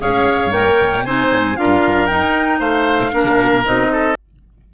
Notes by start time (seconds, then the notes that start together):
0.00 C#4 G#4 C#5 F5
0.51 A#3 A#4 G5
1.04 C4 D#4 C5 G#5
1.55 D4 F4 A#4 F5
2.06 D#4 G5
2.59 A3 C5 F5
3.11 A#3 D4 A#4
3.64 C4 D#4 D#5
3.92 A4